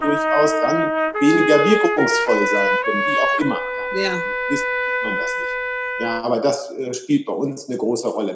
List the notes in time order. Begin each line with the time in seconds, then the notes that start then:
0.00 D#4
1.13 G#4
1.98 A#4
2.27 B4
2.83 C#5
3.40 B4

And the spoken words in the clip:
durchaus dann weniger wirkungsvoll sein können, wie auch immer. Ja. ja. Wisst man das nicht. Ja, aber das äh, spielt bei uns eine große Rolle.